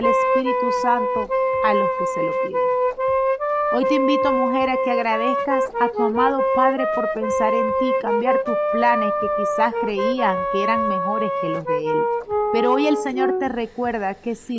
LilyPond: \new Staff \with { instrumentName = "saxophone" } { \time 4/4 \tempo 4 = 142 c''4 b'2 c''4~ | c''2 b'4 c''4 | d''4 c''2. | cis''4 c''8 ais'8 gis'8 ais'8 c''4 |
dis''4 c''2 ais'8 c''8 | d''2. ais'8 c''8 | cis''2.~ cis''8 b'8 | ais'4 gis'2 fis'4 | }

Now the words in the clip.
el Espíritu Santo a los que se lo piden. Hoy te invito, mujer, a que agradezcas a tu amado Padre por pensar en ti, cambiar tus planes que quizás creían que eran mejores que los de Él. Pero hoy el Señor te recuerda que si